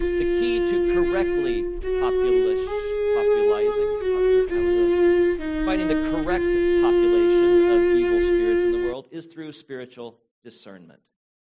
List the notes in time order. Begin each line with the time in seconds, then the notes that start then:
0.00 F4
1.82 F#4
2.66 G#4
4.01 F#4
4.49 F4
5.38 D#4
6.26 F4